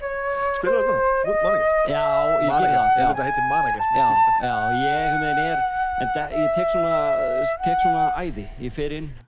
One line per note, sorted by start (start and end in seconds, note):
0.00 0.63 C#5
0.64 1.24 C5
1.24 1.87 D#5
1.88 2.49 E5
2.49 3.12 F#5
3.13 3.76 G#5
3.78 4.40 A5
4.40 6.30 F#5
6.30 7.56 E5
7.56 8.20 F#5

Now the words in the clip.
spilar þetta? Manager? Já, ég Manager, gerir það að þetta heiti Manager já, já, ég er en da, ég tek svona, tek svona æði ég fer inn,